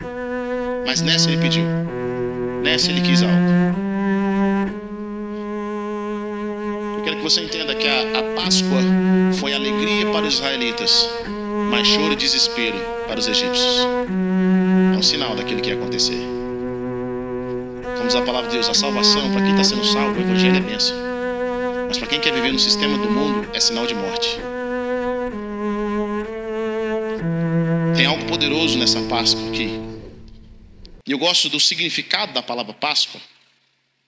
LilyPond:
\new Staff \with { instrumentName = "cello" } { \time 4/4 \tempo 4 = 64 b4 e4 b,4 f4 | g4 gis2. | a4 fis4 gis4 ais4 | gis4 ais4 b4 fis4 |
b,2. b8 ais8 | gis8 g8 gis8 fis8 b4. ais8 | gis4 ais4 b4 gis4 | a4 e4 a,2 | }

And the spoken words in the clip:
Mas nessa ele pediu. Nessa ele quis algo. Eu quero que você entenda que a, a Páscoa foi alegria para os israelitas, mas choro e desespero para os egípcios. É um sinal daquilo que ia acontecer. Como diz a palavra de Deus, a salvação, para quem está sendo salvo, o evangelho é benção. Mas para quem quer viver no sistema do mundo, é sinal de morte. Tem algo poderoso nessa Páscoa aqui. E eu gosto do significado da palavra Páscoa,